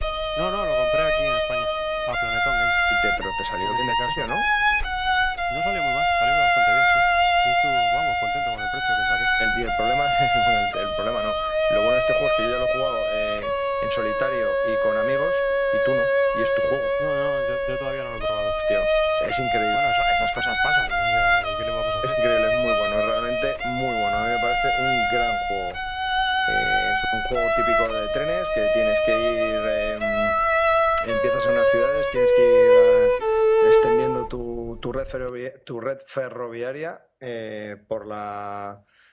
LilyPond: \new Staff \with { instrumentName = "violin" } { \time 4/4 \tempo 4 = 56 dis''2 f''4 ais''4 | gis''8 fis''8 f''2. | fis''4 f''4 dis''2~ | dis''8 cis''2.~ cis''8~ |
cis''4 dis''4 f''4 fis''8 f''8 | dis''2 f''2 | fis''4. e''8 dis''2 | e''4 cis''4 b'4 a'4 | }